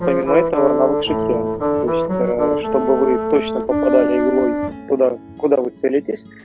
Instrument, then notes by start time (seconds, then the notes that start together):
bassoon
0.00 F3
0.24 E3
0.51 D3
1.05 A2
1.59 D3
1.85 E3
2.07 F#3
2.37 D3
2.62 A3
3.68 D4